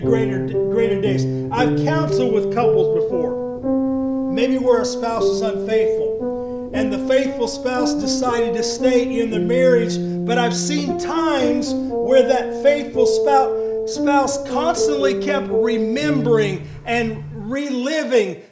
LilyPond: \new Staff \with { instrumentName = "tuba" } { \time 4/4 \tempo 4 = 116 c4 g4 c4 d4 | g4 a4 b4 c'4~ | c'4 b4 g4 a4 | b4 c'4 cis'4 d'8 c'8 |
ais4 c'4 f2~ | f4 f'8 e'8 d'8 c'8 ais4~ | ais4 a2 d'8 cis'8 | b8 a8 g4 a4 d4 | }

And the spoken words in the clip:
greater, greater days. I've counseled with couples before. Maybe where a spouse is unfaithful and the faithful spouse decided to stay in the marriage, but I've seen times where that faithful spouse, spouse constantly kept remembering and reliving